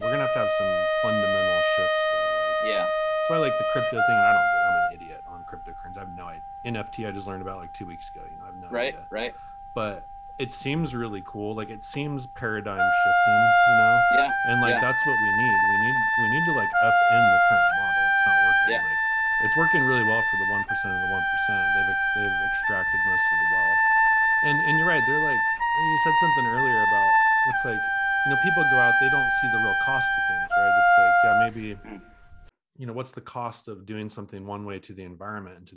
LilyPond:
\new Staff \with { instrumentName = "clarinet" } { \time 4/4 \tempo 4 = 61 dis''1 | f''4 g''2.~ | g''1~ | g''4 f''4. g''8 a''4~ |
a''4 f''4 g''4 a''4~ | a''4 g''2 a''4~ | a''2 ais''4 a''4 | g''2. f''4 | }